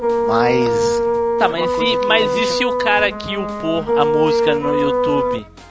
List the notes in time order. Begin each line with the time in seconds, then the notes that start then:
0.00 A#3
1.55 B3
3.09 G#3
3.86 A#3
4.60 B3